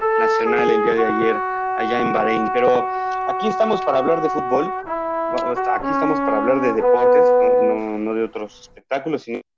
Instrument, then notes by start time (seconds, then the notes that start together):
trombone
0.00 A4
0.45 G#4
0.96 F#4
4.86 E4
5.56 F#4
5.81 C#4
6.80 B3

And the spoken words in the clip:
nacional el día de ayer allá en Bahrein. Pero aquí estamos para hablar de fútbol, aquí estamos para hablar de deportes, no, no, no de otros espectáculos, sino